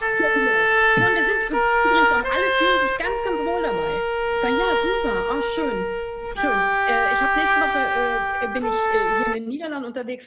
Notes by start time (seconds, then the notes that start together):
0.00 A4
1.52 A#4
2.23 C5
3.02 A#4
6.35 G4
8.61 A4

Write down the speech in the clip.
Genau. Und da sind übrigens auch alle fühlen sich ganz, ganz wohl dabei. Sagen, ja, super, oh, schön. Schön. Äh, ich habe nächste Woche äh, bin ich äh, hier in den Niederlanden unterwegs.